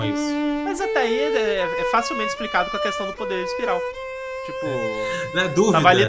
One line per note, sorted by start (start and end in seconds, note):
0.00 0.79 D4
0.80 1.56 A4
1.56 1.96 B4
1.97 2.36 C#5
2.36 3.15 D5
3.17 3.93 B4
3.93 5.90 C5